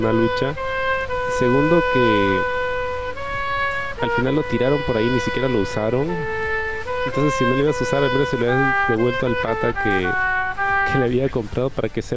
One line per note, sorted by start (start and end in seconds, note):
0.00 0.53 B4
0.56 1.08 C5
1.08 3.15 B4
3.15 3.94 C#5
3.97 4.23 A#4
4.25 6.07 B4
6.07 6.85 A4
6.85 7.11 B4
7.11 7.63 C5
7.65 8.44 B4
8.47 8.97 G4
8.97 9.23 C5
9.25 9.46 B4
9.46 9.72 A4
9.74 10.01 G4
10.02 10.55 F#4
10.56 11.09 G4